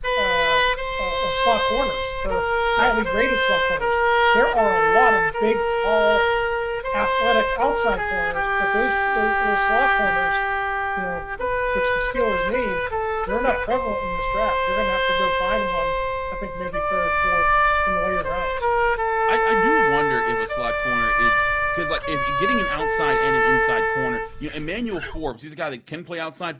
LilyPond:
\new Staff \with { instrumentName = "oboe" } { \time 4/4 \tempo 4 = 79 b'4 c''2 ais'4 | c''4 ais'4 a'4 ais'4~ | ais'4 c''4 ais'8 gis'8 g'4~ | g'2. b'4 |
c''8 b'8 a'8 b'8 c''2~ | c''2 d''2 | c''8 ais'8 a'2 d''4~ | d''4 cis''4 a'2 | }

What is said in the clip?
uh, uh, slot corners or highly graded slot corners. There are a lot of big, tall, athletic outside corners, but those those, those slot corners, you know, which the Steelers need, they're not yeah. prevalent in this draft. You're going to have to go find one I think maybe third, fourth in the later rounds. I, I, do wonder if a slot corner is because like if getting an outside and an inside corner, you know, Emmanuel Forbes, he's a guy that can play outside,